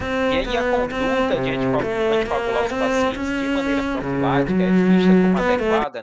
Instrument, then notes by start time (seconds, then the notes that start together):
cello
0.00 C4
0.45 B3
0.91 C4
1.34 C3
1.82 A3
2.26 A#3
2.69 C4
3.15 C#4
4.01 C#3
4.48 F#3
5.37 B3
5.59 A3